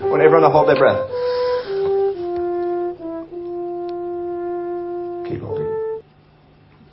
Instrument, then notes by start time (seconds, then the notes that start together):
horn
0.00 G4
0.54 C5
1.09 B4
1.65 G4
2.13 F4
2.99 E4
3.31 F4
5.46 A4